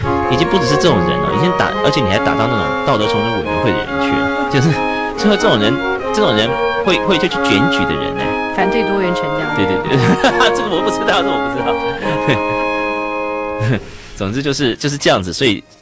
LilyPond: <<
  \new Staff \with { instrumentName = "oboe" } { \time 4/4 \tempo 4 = 140 cis''2. dis''4~ | dis''4 f''2 g''4 | gis''8 fis''8 f''4. fis''8 gis''4 | fis''4 f''4 dis''8 f''8 g''4 |
gis''8 fis''8 f''4. dis''8 gis''4 | g''4 f''2 dis''4 | cis''4 dis''4 f''4 g''4 | gis''1 | }
  \new Staff \with { instrumentName = "saxophone" } { \time 4/4 gis'4 ais'8 c''8 cis''2 | c''4 cis''2. | c''4 gis'2.~ | gis'4. ais'8 c''4 cis''4 |
c''4 gis'2. | g'4 c''4 ais'2~ | ais'4 gis'2 ais'4 | c''1 | }
  \new Staff \with { instrumentName = "saxophone" } { \time 4/4 f'4. fis'8 gis'4 ais'4 | gis'2. ais'4 | dis'4 cis'2 dis'4 | cis'8 dis'8 f'8 fis'8 gis'4 ais'4 |
dis'4 cis'2 dis'4~ | dis'2 d'4 fis'4 | f'4 dis'4 cis'2 | dis'1 | }
  \new Staff \with { instrumentName = "double bass" } { \time 4/4 cis'8 c'8 ais4 f4 fis4 | gis4 cis'4 c'4 ais4 | gis4 cis'2 c'4 | ais8 c'8 cis'4 c'4 ais4 |
gis4 cis'2 c'4 | ais4 gis4 ais4 dis4 | ais4 c'4 cis'4 ais4 | gis1 | }
>>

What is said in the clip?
已经不只是这种人了，已经打，而且你还打到那种道德重整委员会的人去了， 就是最后这种人，这种人会会就去检举的人呢？反对多元成家的。对对对，这个我不知道，这我不知道。总之就是就是这样子，所以